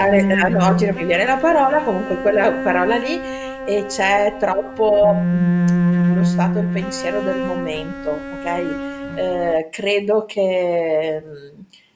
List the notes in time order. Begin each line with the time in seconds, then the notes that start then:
0.00 G3
0.46 F3
0.95 C4
5.02 F3
6.81 C4
7.75 C#4